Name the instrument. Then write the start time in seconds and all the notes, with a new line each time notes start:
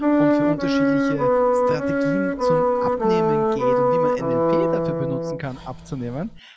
bassoon
0.00 D4
0.56 C#4
1.18 B3
1.76 C#4
2.38 B3
2.98 A3
3.58 B3
4.18 E3